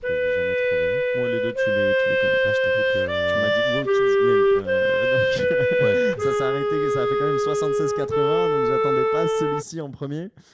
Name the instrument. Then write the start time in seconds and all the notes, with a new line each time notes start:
clarinet
0.02 B4
1.55 C5
3.07 D5
3.84 G4
4.65 C5
5.38 B4
6.17 G#4
8.08 A4